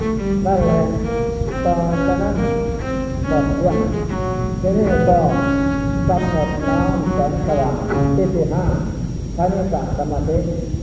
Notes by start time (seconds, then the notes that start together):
0.00 A3
0.17 G3
0.60 A3
1.04 A#3
1.51 C4
1.92 C#4
2.36 A#3
2.80 C4
3.23 C#4
3.69 A3
3.91 G#3
4.09 F#3
4.89 B3
5.28 C#4
6.16 D#4
6.60 C#4
7.04 F#3
7.46 G#3
7.92 C#3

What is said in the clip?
นั่นแหละตอนจากนั้นหมดเรื่องทีนี้ก็กำหนดน้อมแสงสว่างที่ที่ห้าคณิกะสมาธิ